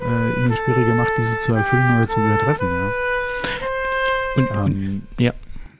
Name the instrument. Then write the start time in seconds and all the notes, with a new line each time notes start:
oboe
0.00 B4
0.49 A4
1.54 G4
2.08 A4
2.59 B4
3.60 C5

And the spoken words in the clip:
äh, immer schwieriger macht, diese zu erfüllen oder zu übertreffen, ja. Und, ähm, und ja.